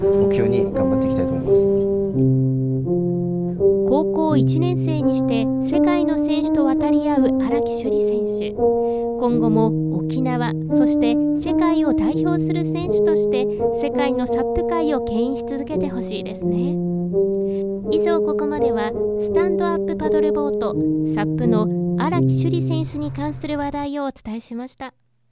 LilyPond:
\new Staff \with { instrumentName = "tuba" } { \time 4/4 \tempo 4 = 84 g4 c'4 g4 c4 | f4 g4 c4 c'4 | d'4 dis'8 d'8 c'8 ais8 gis4 | ais4 dis2 d'4 |
dis'4 dis4 gis4 ais8 b8 | ais2 fis4 f4 | g4 gis4 ais8 gis8 g4 | gis4 dis4 f4 c4 | }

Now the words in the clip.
目標に頑張っていきたいと思います。高校1年生にして世界の選手と渡り合う荒木朱里選手。今後も沖縄そして世界を代表する選手として世界のサップ界を牽引し続けてほしいですね。以上ここまではスタンドアップパドルボートサップの荒木朱里選手に関する話題をお伝えしました。